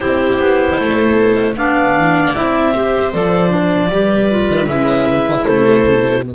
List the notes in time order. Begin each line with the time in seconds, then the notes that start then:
0.00 C4 E4 G4 C5
0.39 B3
0.76 A3 A4
1.56 B3 D4 D5 F5
2.34 C4 E4 E5
2.72 G4 C5
3.12 F3 A4 D5
3.49 D4
3.89 G3 G4 B4
4.30 F4
4.67 G#3 E4 E5
5.44 A3 A4 C5